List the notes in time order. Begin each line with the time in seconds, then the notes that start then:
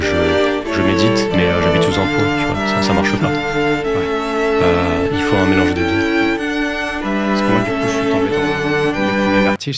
0.00 A#3 D4 G4 D5
0.63 A3 E4 A4 C#5
0.97 G3
1.29 F3 A3 D5
1.58 E3
1.89 D3 D4 F5
2.53 G3 A#4 E5
2.87 F5
3.02 G5
3.19 D3 A4 F5
3.83 A3 C#4 E5
5.10 D4 F#5
5.75 C#4 E4 G5
6.37 D4 F#5
7.00 G3 B4 E5
7.65 A3 C#4 A4
8.28 D3 D4 F#5
8.93 G3 B4 G5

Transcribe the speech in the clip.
je, je médite, mais euh, j'habite sous un pont, tu vois. Ça, ça marche pas. Ouais. Il faut un mélange des deux. Parce que moi, du coup, je suis tombé dans mes premiers vertiges,